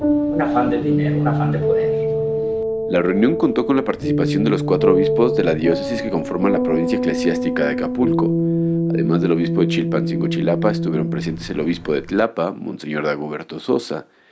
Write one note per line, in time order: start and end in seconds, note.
0.00 0.80 D4
0.80 1.60 D3
1.60 4.00 A3
4.01 4.77 D3
4.77 5.57 A3
5.63 6.39 C#4
6.39 7.99 B3
8.01 11.21 E3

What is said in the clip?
un afán de dinero, un afán de poder. La reunión contó con la participación de los cuatro obispos de la diócesis que conforman la provincia eclesiástica de Acapulco. Además del obispo de Chilpancingo Chilapa, estuvieron presentes el obispo de Tlapa, Monseñor Dagoberto Sosa,